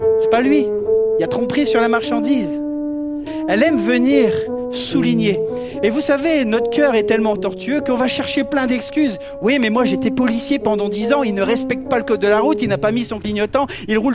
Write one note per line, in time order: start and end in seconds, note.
0.00 0.38 A3
0.43 0.84 G#3
0.84 1.24 A3
1.24 1.62 B3
1.62 2.03 A3
2.03 3.25 D4
3.26 3.66 D#4
3.67 4.08 E4
4.10 4.46 A3
4.46 4.86 B3
4.91 5.31 E3
5.31 5.49 A3
5.49 5.69 B3
5.73 6.54 C#4
6.55 6.93 A#3
6.93 7.34 G#3
7.35 7.76 F#3
7.77 9.80 C#4
9.80 10.19 C4
10.19 10.59 C#4
10.59 11.00 G#3
11.01 11.41 A#3
11.42 11.83 C4
11.85 12.24 C#4
12.24 12.65 G#3
12.65 13.05 C#3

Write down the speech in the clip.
c'est pas lui. Il y a tromperie sur la marchandise. Elle aime venir souligner. Et vous savez, notre cœur est tellement tortueux qu'on va chercher plein d'excuses. Oui, mais moi j'étais policier pendant dix ans, il ne respecte pas le code de la route, il n'a pas mis son clignotant, il roule